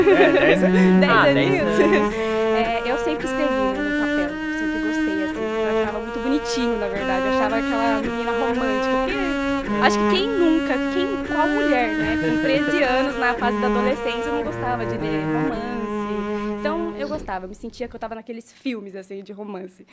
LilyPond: \new Staff \with { instrumentName = "cello" } { \time 4/4 \tempo 4 = 112 cis'4 fis4 cis4 gis4 | a4 ais4 c'4 d'4 | dis'2 a4 ais4~ | ais4 c'4 cis'4 ais4 |
c'4 cis'4 gis4 cis'4~ | cis'4 d'4 dis'4. d'8 | c'8 ais8 gis4 ais4 ais,4 | dis4 gis2. | }